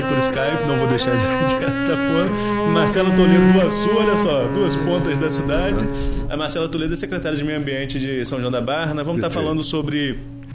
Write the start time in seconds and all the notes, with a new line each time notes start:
0.00 C4
0.33 A#3
0.99 C4
1.61 C#4
2.27 G#3
2.95 F#3
3.62 G#3
4.29 C#3
6.25 C#4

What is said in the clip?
por Skype, não vou deixar de Atafona. Marcela Toledo do Açu, olha só, duas pontas da cidade. A Marcela Toledo é secretária de Meio Ambiente de São João da Barra. Nós vamos Perfeito. estar falando sobre